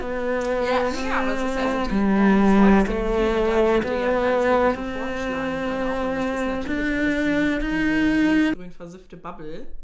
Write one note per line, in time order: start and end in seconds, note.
0.00 0.94 B3
0.94 1.89 C4
1.90 2.85 G3
2.86 3.81 A3
3.83 4.74 B3
4.74 6.65 C4
6.66 7.61 D4
7.61 8.54 D#4